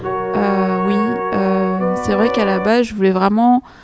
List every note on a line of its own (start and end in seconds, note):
0.00 1.78 F#3
0.00 2.69 F#4
0.00 1.78 A#4
0.00 1.79 C#5
1.78 2.23 B3
1.78 2.68 B4
1.78 2.69 D5
2.24 2.68 C#4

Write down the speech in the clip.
oui, c'est vrai qu'à la base, je voulais vraiment